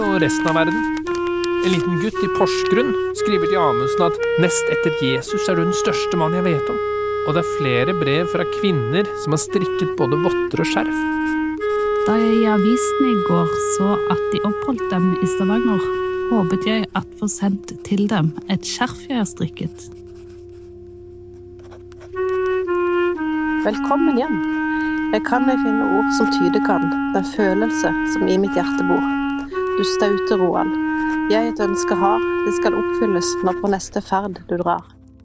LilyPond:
\new Staff \with { instrumentName = "clarinet" } { \time 4/4 \tempo 4 = 57 dis'4 f'4 fis'4 gis'4 | ais'4 gis'2.~ | gis'4 fis'8 f'8 dis'4 gis'4~ | gis'2 fis'2 |
f'1~ | f'4 fis'8 f'8 dis'8 cis'8 dis'4 | cis'2 dis'4 cis'4 | fis'4 dis'4 f'2 | }